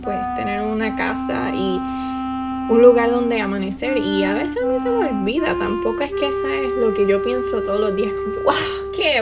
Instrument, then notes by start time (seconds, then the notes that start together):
clarinet
0.00 B3
0.78 C4
3.81 D4
4.57 C4
5.34 F4
6.08 G4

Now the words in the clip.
pues tener una casa y un lugar donde amanecer y a veces a mí se me olvida, tampoco es que esa es lo que yo pienso todos los días, como que, wow, qué